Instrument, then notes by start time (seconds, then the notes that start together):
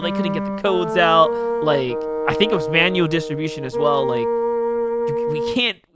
bassoon
0.00 G3
0.64 A3
1.21 A#3
1.87 D#3
3.71 A#3